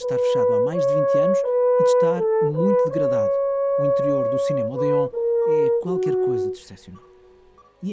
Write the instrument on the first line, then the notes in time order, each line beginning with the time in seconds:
horn
0.00 B4
0.72 C#5
1.44 B4
2.16 A4
2.54 B4
2.90 C#5
4.73 B4
5.13 A#4
5.84 F#4